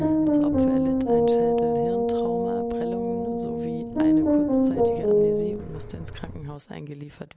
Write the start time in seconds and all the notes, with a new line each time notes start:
0.00 D#4
0.26 D4
0.53 C4
1.05 A#3
3.95 D#4
4.25 D4
4.48 C4
4.76 A#3
5.01 G#3